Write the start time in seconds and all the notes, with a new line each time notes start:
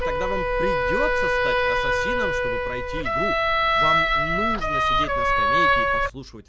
0.00 B4
3.04 E5
4.60 D#5
5.07 C#5